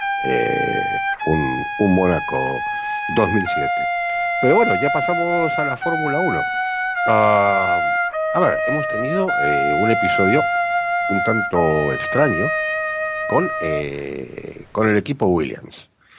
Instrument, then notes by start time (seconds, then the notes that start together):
trumpet
0.00 G5
1.19 G#5
3.45 F5
5.80 F#5
6.95 F5
8.12 D#5
9.27 F5
11.54 D#5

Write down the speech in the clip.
eh, un, un Mónaco 2007. Pero bueno, ya pasamos a la Fórmula 1. Ah, a ver, hemos tenido eh, un episodio un tanto extraño con, eh, con el equipo Williams.